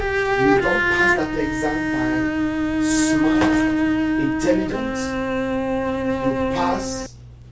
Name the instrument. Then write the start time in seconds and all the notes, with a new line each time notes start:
cello
0.00 G4
0.59 F4
1.17 D#4
4.72 C4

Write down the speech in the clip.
You don't pass that exam by smart intelligence. You pass